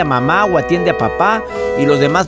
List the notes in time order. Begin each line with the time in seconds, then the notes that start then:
0.00 B3 F#4 B4 D#5
0.74 A3
1.46 G#3 B3 E5